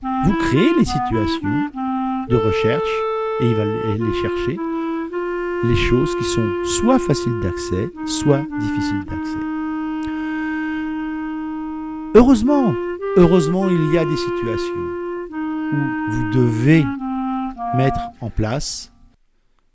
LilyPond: \new Staff \with { instrumentName = "clarinet" } { \time 4/4 \tempo 4 = 106 c'8 e'8 f'8 b8 e'8 d'8 c'4 | a'2. f'4 | e'4 f'2.~ | f'2 dis'4 d'4 |
dis'1~ | dis'2 f'4 g'4 | f'2. dis'4~ | dis'4. cis'8 c'4 ais4 | }